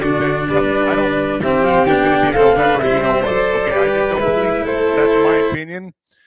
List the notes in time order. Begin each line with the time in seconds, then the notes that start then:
0.00 D3 D4 F#4 D5
0.49 G3 B4
1.40 C4 G4 E5
1.64 F5
1.85 B3 D4 G5
2.32 A3 C4 A4 F5
2.56 D4 B4
2.78 G3 E4 C5 E5
3.01 C4
3.24 F#3 A4 D5
3.71 G3 G4 B4
4.17 G#3 E4 E5
4.64 A3 A4 C5